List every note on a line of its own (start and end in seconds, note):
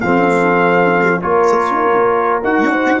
0.00 1.22 F3
0.00 1.22 C4
0.00 1.21 A4
0.00 1.20 F5
1.21 2.43 A#3
1.21 2.42 F4
1.21 2.71 A#4
1.21 2.41 C#5
2.43 3.00 D#4
2.43 3.00 F#4
2.43 3.00 F#5
2.71 3.00 C5